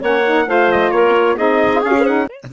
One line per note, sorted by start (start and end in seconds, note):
0.00 0.47 A#3
0.00 0.23 C#4
0.00 0.45 C#5
0.00 0.49 F#5
0.25 0.46 D#4
0.46 0.91 A3
0.46 1.37 F4
0.46 0.93 C5
0.46 0.71 F5
0.71 0.91 D#5
0.91 1.37 A#3
0.91 1.36 A#4
0.91 1.36 C#5
1.36 1.83 C4
1.36 1.81 D#4
1.36 2.27 G#4
1.36 1.82 D#5
1.81 2.04 C#4
1.81 2.27 C#4
1.81 2.05 F5
2.05 2.27 D#4
2.05 2.27 F#5